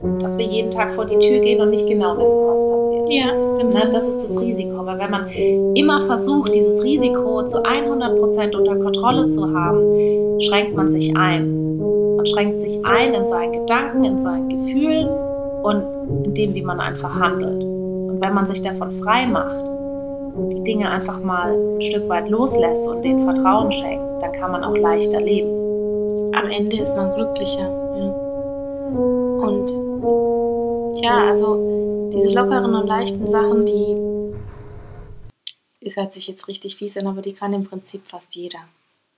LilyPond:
\new Staff \with { instrumentName = "tuba" } { \time 4/4 \tempo 4 = 56 fis4 gis4 ais4 b4 | fis4 g4 gis8 b8 ais8 gis8 | g8 dis8 gis4 dis4 gis4 | ais4 c'4 cis'4 cis4 |
fis2 cis'4 fis4 | gis4 ais8 c'8 cis'4 gis4~ | gis4 cis'2 b4 | ais4 gis4 g4 gis4 | }